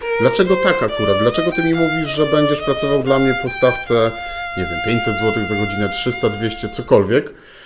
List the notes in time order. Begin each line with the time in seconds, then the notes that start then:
0.01 A#4
0.45 C5
0.88 D5
1.30 D#5
1.51 G5
1.73 F5
2.05 D#5
2.16 D5
2.59 D#5
3.06 F5
3.46 G5
3.86 F5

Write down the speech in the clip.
Dlaczego tak akurat? Dlaczego ty mi mówisz, że będziesz pracował dla mnie po stawce, nie wiem, 500 zł za godzinę, 300, 200, cokolwiek?